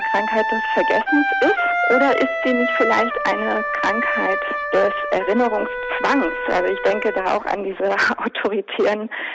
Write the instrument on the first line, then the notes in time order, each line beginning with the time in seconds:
trumpet
0.00 A5
1.05 G5
1.56 F5
2.07 E5
3.09 D5
5.19 B4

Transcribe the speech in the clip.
Krankheit des Vergessens ist oder ist sie nicht vielleicht eine Krankheit des Erinnerungszwangs? Also ich denke da auch an diese autoritären